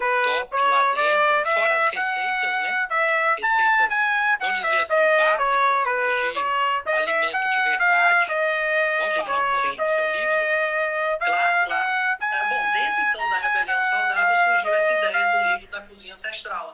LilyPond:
\new Staff \with { instrumentName = "trumpet" } { \time 4/4 \tempo 4 = 123 b'4 cis''4 d''4 e''4 | fis''2 e''4 a''4 | gis''4 fis''8 e''8 dis''4 cis''4 | b'4 cis''4 dis''8 e''8 fis''4 |
f''4 dis''2 cis''4 | dis''2. f''4 | fis''4 gis''2 ais''8 gis''8 | fis''4 f''4 dis''4 f''4 | }